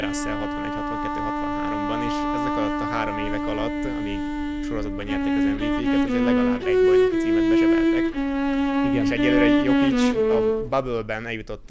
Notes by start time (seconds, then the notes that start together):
0.00 D4
5.06 C#4
5.59 D4
5.82 C#4
6.08 B3
6.61 F#4
7.11 E4
8.13 C#4
9.16 D4
9.66 C#4
9.91 B3
10.14 A3